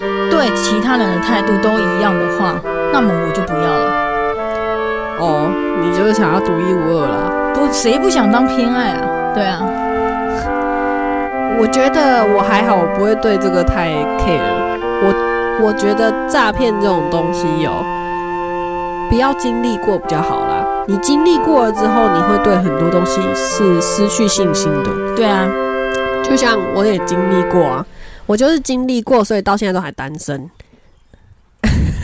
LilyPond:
<<
  \new Staff \with { instrumentName = "flute" } { \time 4/4 \tempo 4 = 69 d''4 cis''4 d''4 e''4 | f''4 e''8 d''4. c''4 | d''4 e''4 g''4 f''4~ | f''4 e''4 d''4 e''4 |
f''4 g''2 a''4~ | a''2. g''4 | a''4 g''8 f''8 e''4 d''4~ | d''4 e''2 c''4 | }
  \new Staff \with { instrumentName = "oboe" } { \time 4/4 ais'4 a'2 b'8 cis''8 | d''4 cis''4 a'2 | g'2. a'4 | g'1 |
c''4 d''4 c''2~ | c''1~ | c''4 d''4 c''2 | b'4 c''2 a'4 | }
  \new Staff \with { instrumentName = "clarinet" } { \time 4/4 g'8 f'8 e'4 f'4 g'4 | a'2 f'4 e'4 | d'4 c'4. b8 c'4 | d'4 c'4 g4 c'4~ |
c'8 f'4. e'4 f'4~ | f'2. g'4 | f'4 d'4 g'4 a'4 | g'2. f'4 | }
  \new Staff \with { instrumentName = "bassoon" } { \time 4/4 g4 a8 g8 f4 e4 | d4 a4 d'4 a4 | b4 c'4 e4 a4 | b4 c'4 b4 c'4 |
a4 ais4 c'4 f4~ | f2 f'4 e'4 | f'8 a8 b4 c'4 f4 | g4 c'4 c4 f4 | }
>>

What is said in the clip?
对其他人的态度都一样的话，那么我就不要了。哦，你就是想要独一无二啦？不，谁不想当偏爱啊？对啊，我觉得我还好，我不会对这个太 care。我我觉得诈骗这种东西有不要经历过比较好啦。你经历过了之后，你会对很多东西是失去信心的。对啊。就像我也经历过啊，我就是经历过，所以到现在都还单身。